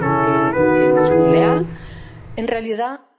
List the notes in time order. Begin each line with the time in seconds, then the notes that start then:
0.00 C#3 C#4 E4 A4
0.52 D#3 B3 F#4 B4
0.95 A4
1.09 E3 E4 G#4